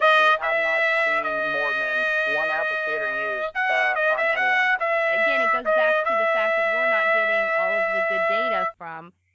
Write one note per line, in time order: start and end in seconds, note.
0.00 0.40 D#5
0.41 1.23 E5
1.23 3.52 D#5
3.54 3.95 F#5
3.95 4.16 D#5
4.17 4.35 E5
4.35 4.77 F#5
4.79 5.62 E5
5.64 6.05 D#5
6.05 8.74 E5